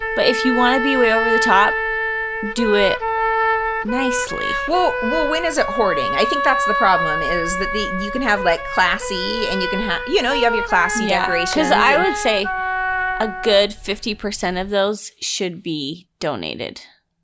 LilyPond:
\new Staff \with { instrumentName = "oboe" } { \time 4/4 \tempo 4 = 140 a'1~ | a'2 b'4 a'4~ | a'4 b'4 cis''4 b'4~ | b'4 cis''2.~ |
cis''2.~ cis''8 b'8 | cis''4 b'2. | ais'4 gis'4 fis'4 gis'4~ | gis'4 fis'2. | }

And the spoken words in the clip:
But if you want to be way over the top, do it nicely. Well, well, when is it hoarding? I think that's the problem. Is that the you can have like classy, and you can have you know you have your classy decorations. Because I and- would say a good 50% of those should be donated